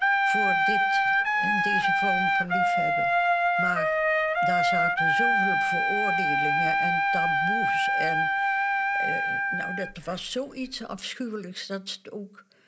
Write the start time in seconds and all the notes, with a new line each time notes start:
0.00 G5
1.24 G#5
1.82 G5
2.50 F5
3.75 D#5
4.34 F5
4.95 G5